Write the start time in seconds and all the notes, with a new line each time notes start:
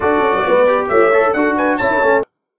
0.00 D4 F#4 A4 D5
0.20 C#4
0.46 B3 B4
0.67 G4
0.88 A3 C#5 E5
1.13 A4
1.32 D4 F#4 A4 F#5
1.56 B4 G#5
1.77 C#4 E4 C#5 A5
2.01 A3 C#4